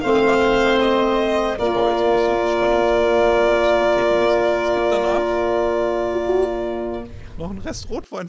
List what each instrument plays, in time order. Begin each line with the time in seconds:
0.00 tuba A3, saxophone C4, oboe C5, violin F5
0.80 violin D#5
1.58 tuba A#3, saxophone F4, oboe A#4, violin D5